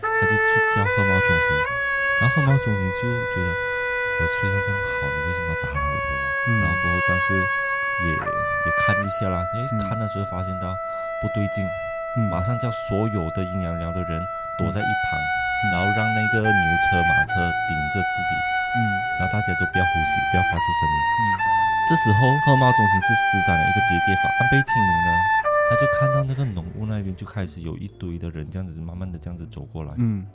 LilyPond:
\new Staff \with { instrumentName = "trumpet" } { \time 4/4 \tempo 4 = 73 a'4 b'4 cis''4 b'4~ | b'2. cis''4~ | cis''2 d''4 e''4~ | e''1~ |
e''2 fis''2 | g''4 fis''2. | g''4 ais''4 a''2 | g''2 a''4 d''4 | }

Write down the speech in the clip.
他就去叫鹤茂中心，然后鹤茂中心就觉得我睡到这样好，你为什么要打扰我？嗯。然后过后，但是也也看一下啦，因为嗯。看的时候发现到不对劲，嗯。马上叫所有的阴阳寮的人躲在一旁，嗯然后让那个牛车马车顶着自己，嗯。然后大家都不要呼吸，不要发出声音。嗯。这时候，贺茂中心是施展了一个结界法。安倍晴明呢，他就看到那个浓雾那边就开始有一堆的人这样子慢慢的这样子走过来，嗯。